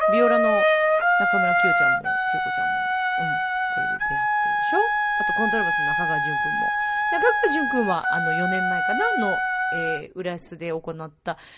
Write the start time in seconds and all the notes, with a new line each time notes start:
0.00 D#5
1.00 F5
2.04 F#5
3.99 G#5
8.01 F#5